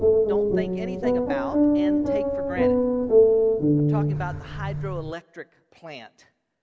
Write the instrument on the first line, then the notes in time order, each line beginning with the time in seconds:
tuba
0.00 A3
0.24 G#3
0.51 F#3
1.02 B3
1.26 C#4
1.52 D4
2.04 C#4
2.57 B3
3.09 A3
3.60 D3